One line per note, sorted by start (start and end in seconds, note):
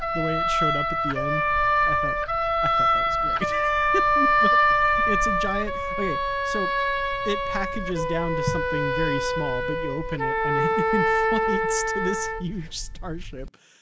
0.00 1.13 E5
1.14 2.26 D5
2.26 3.40 E5
3.40 5.66 D5
5.66 7.92 C#5
7.94 10.18 B4
10.18 12.45 A4